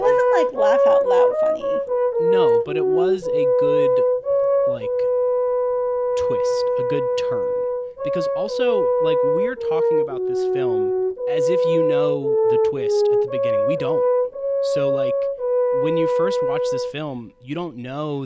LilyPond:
\new Staff \with { instrumentName = "horn" } { \time 4/4 \tempo 4 = 113 b'4 cis''4 b'8 dis''8 cis''8 b'8 | ais'4 fis'4 b'2 | cis''4 b'2.~ | b'2. cis''4 |
b'2 ais'4 fis'4~ | fis'4 b'2 a'4 | gis'4 cis''4 b'4 cis''4~ | cis''4 b'2. | }